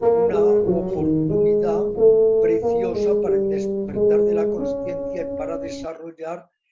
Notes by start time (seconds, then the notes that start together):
0.01 A#3
0.31 G#3
0.66 F#3
0.97 D#3
1.28 G#3
1.97 A3
2.62 A#3
2.94 G#3
3.25 G3
3.95 G#3
4.58 C#4